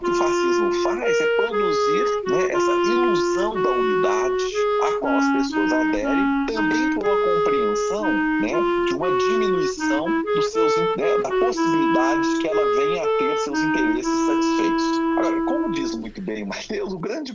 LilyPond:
\new Staff \with { instrumentName = "clarinet" } { \time 4/4 \tempo 4 = 120 f'2 ais'4 gis'4~ | gis'8 fis'8 f'2 fis'4~ | fis'4 gis'4 cis'4 dis'4 | cis'4 dis'4 gis'2 |
dis'4 f'4 fis'4. dis'8 | e'8 gis'8 a'4 gis'8 fis'8 e'4~ | e'4 gis'4 a'4 dis'4 | e'1 | }